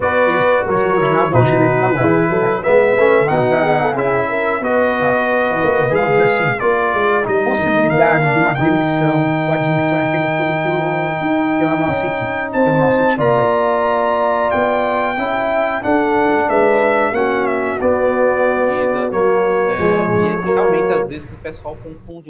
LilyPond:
<<
  \new Staff \with { instrumentName = "trumpet" } { \time 4/4 \tempo 4 = 91 d''4 cis''4 b'2 | e''4 fis''4 e''4 dis''4~ | dis''4 f''4 d''4 dis''4 | f''4 g''2.~ |
g''2. a''4 | ais''2 g''2 | fis''4 e''4 fis''8 e''8 d''4~ | d''4 cis''2. | }
  \new Staff \with { instrumentName = "horn" } { \time 4/4 b'4 ais'4 fis'4 gis'8 a'8 | b'4 fis'8 gis'16 a'16 gis'8 ais'8 b'4~ | b'2 ais'2~ | ais'1~ |
ais'2. c''4 | d''2. e''4 | a'4 b'4 fis'2~ | fis'2 gis'4 fis'4 | }
  \new Staff \with { instrumentName = "trombone" } { \time 4/4 fis'4. e'8 dis'4 e'4 | b8 cis'8 dis'4 e'4 fis'4~ | fis'4 gis'4 f'4 dis'4~ | dis'8 d'8 dis'2.~ |
dis'1 | f'2. e'4 | d'2 cis'4 b4~ | b4 ais4 gis4 ais4 | }
  \new Staff \with { instrumentName = "tuba" } { \time 4/4 b4 fis4 b,4 e8 fis8 | gis8 a8 b4 cis'4 b4~ | b8 ais8 gis4 ais8 gis8 g8 dis8 | ais4 dis2.~ |
dis4 dis'4 cis'4 c'4 | ais2 b4 cis'4 | d'4 gis4 ais4 b4~ | b4 fis4 f4 fis4 | }
>>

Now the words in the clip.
eles são subordinados ao gerente da loja, né? Mas a, a ou, ou vamos dizer assim, a possibilidade de uma demissão ou admissão é feita tudo pelo, pela nossa equipe, pelo nosso time daí. Show. Muito boa a estrutura, bem, bem, bem dividida. É, e, e, realmente, às vezes, o pessoal confunde